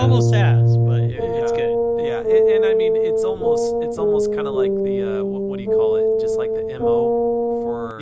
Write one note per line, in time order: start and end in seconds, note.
0.00 1.12 A#2
1.17 2.23 A#3
2.23 3.36 A3
3.41 3.96 A#3
3.96 4.52 G#3
4.52 5.65 G3
5.65 6.78 A3
6.79 7.91 A#3